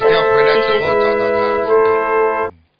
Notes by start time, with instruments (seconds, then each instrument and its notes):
0.00 tuba A3, trombone A4, horn C5, trumpet E5
0.82 tuba G#3, trombone E4, horn B4
1.64 tuba A3, horn A4, trumpet C5